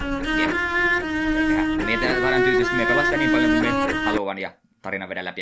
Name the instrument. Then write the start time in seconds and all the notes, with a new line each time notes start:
cello
0.00 C#4
0.24 D#4
0.51 F4
1.01 D#4
1.82 F4
2.11 F#4
2.62 F4
3.13 D#4
3.64 C#4
3.91 D#4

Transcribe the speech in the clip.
Jep. Eiköhän me saadaan tyytyä, me pelastaa niin paljon kuin me haluan ja tarina vedä läpi